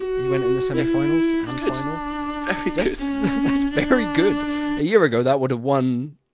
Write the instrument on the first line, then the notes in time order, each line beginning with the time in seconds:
viola
0.00 F#4
0.73 E4
1.46 D4
2.99 C#4
3.71 D4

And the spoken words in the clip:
He went in the semi-finals and final. Very that's, good. That's very good. A year ago, that would have won